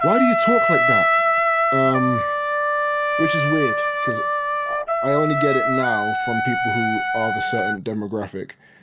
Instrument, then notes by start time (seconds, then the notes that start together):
trumpet
0.00 E5
1.94 D5
4.87 E5
5.83 F#5